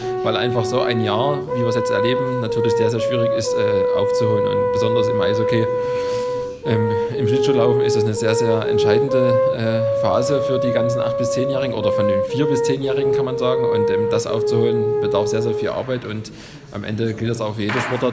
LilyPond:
\new Staff \with { instrumentName = "horn" } { \time 4/4 \tempo 4 = 122 fis'2. b'4~ | b'4 ais'4 cis''4 b'4~ | b'1~ | b'4. ais'4 gis'4.~ |
gis'8 ais'4 gis'4 c''4 cis''8~ | cis''1 | c''4 ais'4 gis'4 ais'4~ | ais'4 gis'2. | }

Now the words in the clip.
weil einfach so ein Jahr, wie wir es jetzt erleben, natürlich sehr, sehr schwierig ist äh, aufzuholen und besonders im Eishockey ähm, Im Schlittschuhlaufen ist das eine sehr, sehr entscheidende äh, Phase für die ganzen 8- bis 10-Jährigen oder von den 4- bis 10-Jährigen kann man sagen. Und ähm, das aufzuholen bedarf sehr, sehr viel Arbeit und am Ende gilt das auch für jede Sportler.